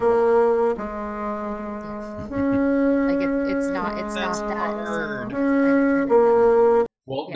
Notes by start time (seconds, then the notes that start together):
0.00 A#3
0.77 G#3
2.29 C#4
3.80 G#3
5.30 C#4
6.08 A#3